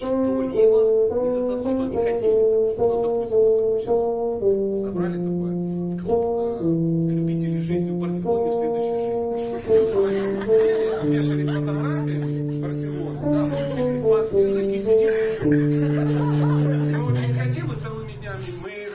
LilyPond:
\new Staff \with { instrumentName = "tuba" } { \time 4/4 \tempo 4 = 109 c'4 a4 b4 c'8 ais8 | a4 ais4 a4 ais4 | g4 f2 ais4 | e2 f4 ais4~ |
ais4. a8 g4 a4 | d1 | d'8 cis'8 b8 a8 g4 a4 | d2. b,4 | }